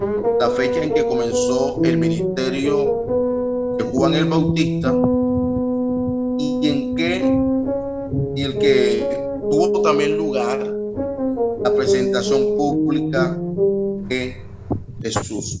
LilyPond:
\new Staff \with { instrumentName = "tuba" } { \time 4/4 \tempo 4 = 137 gis8 ais8 b4 ais4 b4 | e4 fis4 gis8 ais8 b4~ | b4 e2 b4~ | b1~ |
b8 c'4 cis'4 cis4 gis8~ | gis8 cis'4 gis2~ gis8~ | gis4 cis'8 c'8 ais8 gis8 g4 | gis4 dis4 f4 g4 | }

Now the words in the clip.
la fecha en que comenzó el ministerio de Juan el Bautista y en qué y el que tuvo también lugar la presentación pública de Jesús.